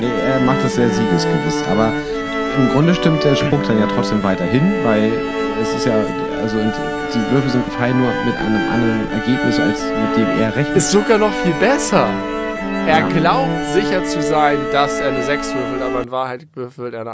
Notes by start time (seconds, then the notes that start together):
0.00 A3 C#4 A4 E5
0.35 G3
0.73 F#3 D4 F#5
1.08 E3
1.42 D3
2.08 A3 C#4 E5
2.45 G4
2.78 B3 D4 F#4 D5
3.16 A3
3.50 G3 B4 E5
4.20 A3 C#4 A4
6.27 D4 F#5
7.00 C#4
7.67 B3 B4 G5
8.38 C#4 E4 A4
9.08 D4 F#5
9.77 A3 C#4 E5
10.47 D4 F#5
10.83 C#4
11.16 B3 B4
11.54 A3
11.88 G3 E5
12.20 A3
12.58 G3 C#4 A4
12.95 F#3
13.27 E3 D4 F#5
13.62 D3
13.96 A3 E5
14.68 C#4
15.71 G4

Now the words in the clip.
Nee, er macht es sehr siegesgewiss. Aber im Grunde stimmt der Spruch dann ja trotzdem weiterhin, weil es ist ja, also die Würfel sind gefallen nur mit einem anderen Ergebnis, als mit dem er rechnet. Ist sogar noch viel besser. Er Ja. glaubt sicher zu sein, dass er eine 6 würfelt, aber in Wahrheit würfelt er eine